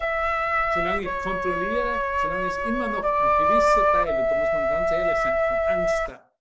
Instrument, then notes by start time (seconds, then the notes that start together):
flute
0.00 E5
1.04 C#5
3.02 D5
4.05 E5